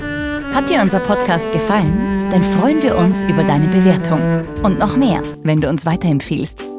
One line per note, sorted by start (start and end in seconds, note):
0.00 0.42 D4
0.42 0.86 C#4
0.88 1.29 B3
1.29 1.74 A3
1.80 2.67 G3
2.67 3.10 A3
3.10 3.55 G3
3.55 3.99 F#3
3.99 4.44 E3
4.45 5.34 D3